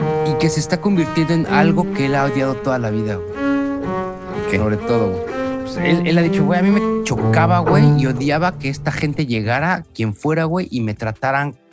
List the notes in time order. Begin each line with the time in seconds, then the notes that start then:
0.00 D#3
0.96 D#4
1.47 G3
1.93 G#3
3.34 C#4
3.84 F#3
4.33 G#3
4.80 A#3
5.30 C4
5.76 F3
6.23 G3
6.71 A3
7.19 A2
7.69 D3